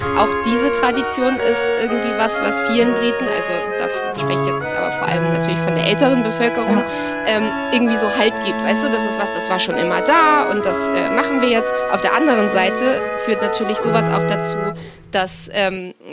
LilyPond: <<
  \new Staff \with { instrumentName = "trumpet" } { \time 4/4 \tempo 4 = 130 cis''2 fis''2~ | fis''4 f''4 dis''2~ | dis''4 cis''4 fis''4 gis''4~ | gis''1 |
a''4 gis''4 a''2~ | a''4 fis''2 e''4~ | e''4 dis''2.~ | dis''2 e''2 | }
  \new Staff \with { instrumentName = "clarinet" } { \time 4/4 gis'4 ais'4. c''8 cis''4 | dis''4. cis''2~ cis''8 | c''4 gis'4 b'2~ | b'1 |
cis''4 d''4 cis''2~ | cis''4 b'8 a'8 gis'2 | ais'4 b'2.~ | b'1 | }
  \new Staff \with { instrumentName = "trombone" } { \time 4/4 f'2 fis'4 ais'4 | gis'2 ais'4 gis'4~ | gis'8 fis'8 e'4 dis'4 e'4~ | e'1~ |
e'1~ | e'4 dis'2 e'4~ | e'4 fis'2. | gis'4 a'8 fis'16 a'16 gis'2 | }
  \new Staff \with { instrumentName = "double bass" } { \time 4/4 cis'4 ais4 dis'4 ais4 | c'4 cis'4 fis4 gis4~ | gis4 cis4 b4 e4~ | e2 e'4 d'4 |
cis'4 b4 a2~ | a4 b4 c'4 cis'4~ | cis'4 b2 a4 | gis4 b4 e2 | }
>>